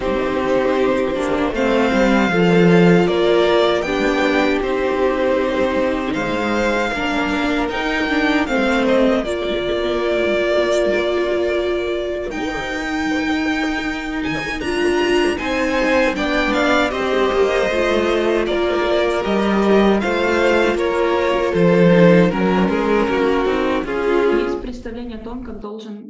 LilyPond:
<<
  \new Staff \with { instrumentName = "violin" } { \time 4/4 \tempo 4 = 78 c''2 f''2 | d''4 g''4 c''2 | f''2 g''4 f''8 dis''8 | d''1 |
g''2~ g''8 gis''8 ais''4 | gis''4 g''8 f''8 dis''2 | d''4 dis''4 f''4 cis''4 | c''4 ais'2 gis'4 | }
  \new Staff \with { instrumentName = "violin" } { \time 4/4 g'2 c''4 a'4 | ais'4 g'2. | c''4 ais'2 c''4 | ais'1~ |
ais'1 | c''4 d''4 c''2 | ais'2 c''4 ais'4 | a'4 ais'8 gis'8 fis'4 f'4 | }
  \new Staff \with { instrumentName = "viola" } { \time 4/4 dis'4. d'8 c'4 f'4~ | f'4 d'4 dis'2~ | dis'4 d'4 dis'8 d'8 c'4 | f'1 |
dis'2. f'4 | dis'4 d'4 g'4 f'4~ | f'4 g'4 f'2~ | f'8 dis'8 cis'4. dis'8 f'4 | }
  \new Staff \with { instrumentName = "cello" } { \time 4/4 c'4. ais8 a8 g8 f4 | ais4 b4 c'2 | gis4 ais4 dis'4 a4 | ais1 |
dis'2. d'4 | c'4 b4 c'8 ais8 a4 | ais4 g4 a4 ais4 | f4 fis8 gis8 ais8 c'8 cis'4 | }
>>